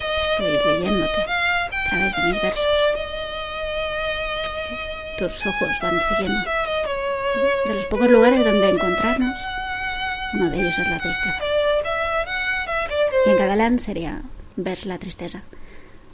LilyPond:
\new Staff \with { instrumentName = "violin" } { \time 4/4 \tempo 4 = 142 dis''4 d''4 dis''4 f''4 | g''4 f''8 dis''8 d''4 dis''4~ | dis''1~ | dis''8. gis''4 e''4 fis''8 e''8 dis''16~ |
dis''16 cis''2~ cis''8 b'4 d''16~ | d''8. e''4 fis''2~ fis''16~ | fis''4 g''4 fis''4 d''4 | e''4 fis''4 e''8 d''8 c''4 | }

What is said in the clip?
estoy leyéndote a través de mis versos que tus ojos van siguiendo. De los pocos lugares donde encontrarnos, uno de ellos es la tristeza. Y en catalán sería ver la tristeza.